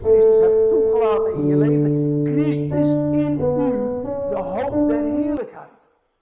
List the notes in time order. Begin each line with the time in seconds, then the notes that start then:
0.02 A3
1.35 D3
2.70 D4
3.39 B3
4.03 C#4
4.71 D4